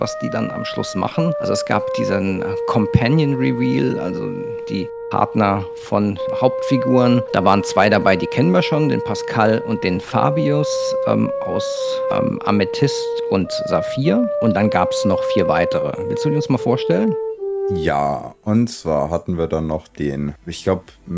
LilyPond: \new Staff \with { instrumentName = "horn" } { \time 4/4 \tempo 4 = 107 dis''2 d''4 c''4 | ais'1~ | ais'2. c''4~ | c''4 ais'2.~ |
ais'2 c''2 | cis''4 c''4 ais'2 | dis''4 d''4 c''2~ | c''8 ais'4 a'4. g'4 | }